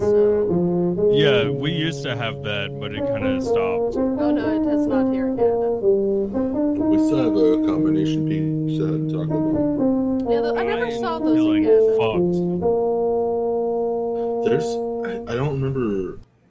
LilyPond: \new Staff \with { instrumentName = "tuba" } { \time 4/4 \tempo 4 = 126 gis4 f4 gis4 cis4~ | cis2~ cis16 cis'8 c'8 ais8.~ | ais16 c'8 d'8 dis'8 d'8 c'4 ais8.~ | ais16 g4 c'8 d'8 dis'4.~ dis'16~ |
dis'16 dis2.~ dis16 dis'8 | d'8 c'4 ais2 dis'8~ | dis'8 a4 f4 ais4.~ | ais1 | }